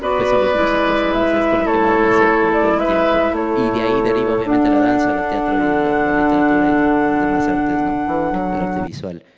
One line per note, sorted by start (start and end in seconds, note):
0.00 0.56 B3
0.00 0.53 F#4
0.00 1.65 B4
0.00 1.13 D5
0.53 1.65 G#3
0.53 4.42 E4
1.13 1.66 E5
1.65 2.75 A3
1.65 2.76 A4
1.65 2.50 C#5
2.53 2.79 D5
2.75 3.30 G#3
2.75 3.34 B4
2.75 3.34 E5
3.32 4.43 A3
3.32 8.87 A4
3.32 4.46 C#5
4.44 5.55 D4
4.44 8.87 D4
4.44 8.87 F#5
5.57 8.06 D3
8.06 8.31 E3
8.31 8.87 F#3